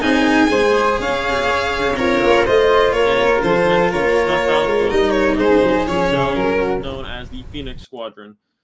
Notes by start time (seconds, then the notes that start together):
0.00 C4 D#4 G#4 G#5
0.47 G#3 G#4 C5
0.99 C#4 C#5 F5
1.96 C4 F4 A#4 C#5
2.22 A#3
2.45 A3 F4 C5 D#5
2.92 A#3 A#4 C#5
3.42 F3 A4 C5
3.91 A#3 A#4 C#5
4.65 G#3
4.89 G3 D#4 D#5
5.10 C#5
5.36 G#3 G#4 C5
5.63 F#3
5.86 F3 C#4 C#5
6.11 C#3
6.34 F#3 A#4
6.57 F#4